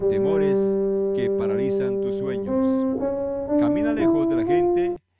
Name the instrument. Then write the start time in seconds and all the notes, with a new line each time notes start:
tuba
0.00 G3
2.46 C4
2.99 C#4
3.47 D4
3.99 E4
4.46 F4